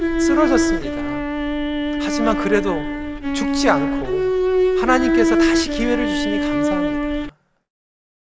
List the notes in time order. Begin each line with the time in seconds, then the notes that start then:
0.00 E4
0.83 D4
3.22 C#4
4.05 F#4
4.86 E4
5.66 D4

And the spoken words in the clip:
쓰러졌습니다. 하지만 그래도 죽지 않고 하나님께서 다시 기회를 주시니 감사합니다.